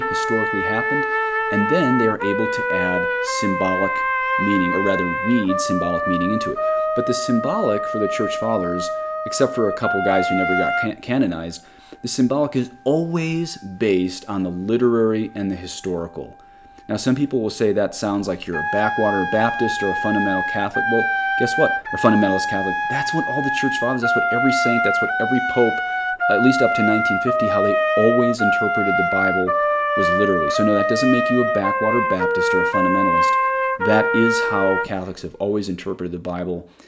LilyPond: \new Staff \with { instrumentName = "trumpet" } { \time 4/4 \tempo 4 = 55 a'2 b'4 c''4~ | c''4 d''4 dis''2~ | dis''4 f''4 g''2~ | g''1~ |
g''4 gis''2 g''4 | gis''2 f''4 fis''4 | f''4 dis''4 f''4 d''4 | dis''4 c''8 ais'8 c''4 ais'4 | }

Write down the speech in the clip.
historically happened, and then they are able to add symbolic meaning, or rather read symbolic meaning into it. But the symbolic for the church fathers, except for a couple guys who never got can- canonized, the symbolic is always based on the literary and the historical. Now, some people will say that sounds like you're a backwater Baptist or a fundamental Catholic. Well, guess what? Or fundamentalist Catholic. That's what all the church fathers, that's what every saint, that's what every pope at least up to 1950, how they always interpreted the Bible was literally. So, no, that doesn't make you a backwater Baptist or a fundamentalist. That is how Catholics have always interpreted the Bible,